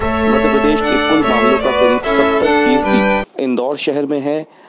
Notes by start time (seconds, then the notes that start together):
0.00 A3 A4 C#5 E5
0.79 D4 D5 F#5
1.22 A3 C#5 E5
1.59 B3 F#4 B4 D5
2.02 C#4 E4 A4 E5
2.41 D4 F#5
2.82 G3 B4 G5